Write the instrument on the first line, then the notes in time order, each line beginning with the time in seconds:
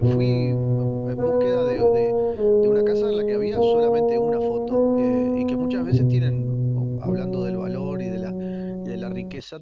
tuba
0.01 B2
1.17 B3
1.77 A#3
2.36 G#3
3.55 A#3
4.69 B3
5.91 B2
7.05 F#3